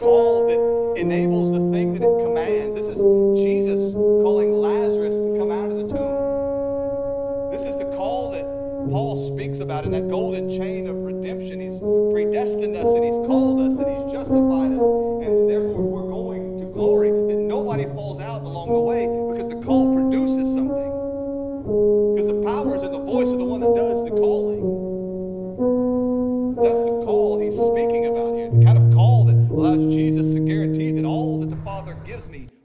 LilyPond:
\new Staff \with { instrumentName = "tuba" } { \time 4/4 \tempo 4 = 61 ais4 f4 ais8 gis8 g4 | gis2 cis'2~ | cis'4 cis4 fis2 | gis4 ais8 c'8 cis'8 c'8 ais8 gis8 |
fis4 gis4 cis4 ais4 | c'4 cis'4 gis4 cis'8 b8 | ais8 gis8 fis4 b4 ais8 gis8 | ais4 ais,4 dis2 | }